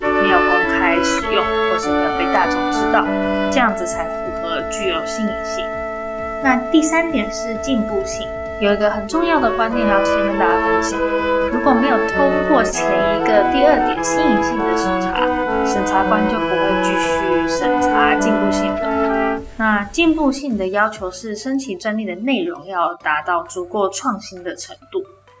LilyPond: <<
  \new Staff \with { instrumentName = "flute" } { \time 4/4 \tempo 4 = 99 d''4 e''2 fis''4~ | fis''4 e''2.~ | e''1~ | e''2. cis''4 |
d''4 cis''4 b'4 cis''4 | dis''4 e''8. fis''4~ fis''16 gis''4 | fis''2. gis''4~ | gis''4 fis''4 e''2 | }
  \new Staff \with { instrumentName = "oboe" } { \time 4/4 a'4. b'8 cis''4 d''4~ | d''4 b'4 a'2~ | a'1~ | a'1 |
b'4 a'4 b'4 a'4~ | a'4 gis'8. a'16 b'8. a'16 gis'4 | cis''4 b'2.~ | b'2. a'8 g'8 | }
  \new Staff \with { instrumentName = "clarinet" } { \time 4/4 fis'4 e'4 a'2 | d'2 cis'2~ | cis'1~ | cis'2. fis'4 |
e'1 | fis'4 b8 e'4 dis'8 e'4~ | e'4 dis'8 cis'8 dis'4 e'4~ | e'4 d'2 cis'4 | }
  \new Staff \with { instrumentName = "bassoon" } { \time 4/4 d'4 cis'4 a4 d'8 cis'8 | b8 a8 g4 a2~ | a1~ | a1 |
gis4 a4 gis4 a4 | fis4 e4 b,4 e4 | a8 fis8 b8 a8 gis8 fis8 e8 fis8 | e4 b8 a8 g4 a4 | }
>>